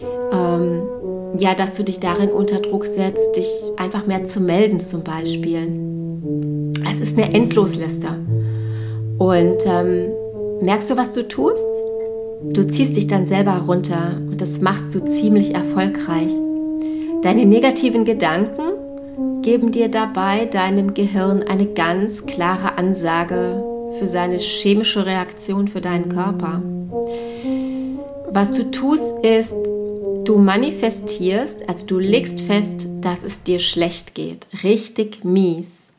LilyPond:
\new Staff \with { instrumentName = "tuba" } { \time 4/4 \tempo 4 = 58 b4 fis4 gis4 a8 gis8 | fis4 e4 d4 e4 | a,4 a4 gis4 a4 | d2~ d8 d'4 dis'8~ |
dis'8 e'4 cis'4 c'4 cis'8~ | cis'8 gis4 cis'4 ais4 gis8~ | gis4 f4 ais8 c'8 cis'8 c'8 | ais8 gis8 g4 gis4 f4 | }